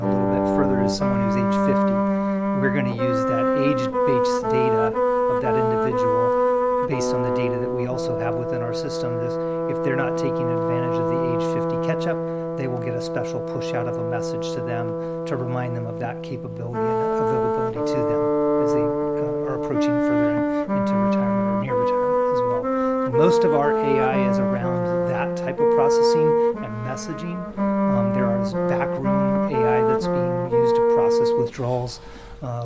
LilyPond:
\new Staff \with { instrumentName = "bassoon" } { \time 4/4 \tempo 4 = 61 g,4 g2 c'4 | b8 a8 b8 a8 b4 b,4 | e1~ | e1~ |
e4 a4 d2 | d'4 g4 b4 c'8 ais8 | a8 g8 f4 ais4 gis4 | g4 f8 g8 a8 f8 ais4 | }